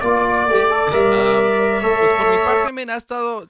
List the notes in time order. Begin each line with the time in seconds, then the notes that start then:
0.00 A#3 F4 D5
0.46 A3 G4
0.70 A4
0.91 G3 A#4 E5
1.80 A3 A4 C#5